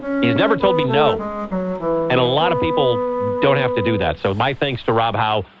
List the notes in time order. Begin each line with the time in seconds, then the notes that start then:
0.00 C#4
0.59 B3
0.87 A3
1.18 G#3
1.50 F#3
1.79 E3
2.37 B3